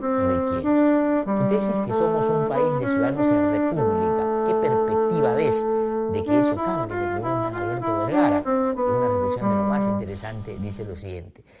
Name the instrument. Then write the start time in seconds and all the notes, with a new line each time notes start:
bassoon
0.00 C4
0.62 D4
1.25 G3
1.88 A3
2.52 B3
2.80 C#4
3.16 D4
3.75 A3
6.25 D4
6.55 E4
6.89 F4
7.22 E4
7.51 F4
7.80 E4
8.10 D4
8.44 C4
8.75 B3
9.40 G3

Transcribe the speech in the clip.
requiere. Tu tesis que somos un país de ciudadanos en república, ¿qué perspectiva ves de que eso cambie? Le preguntan a Alberto Vergara y una reflexión de lo más interesante dice lo siguiente.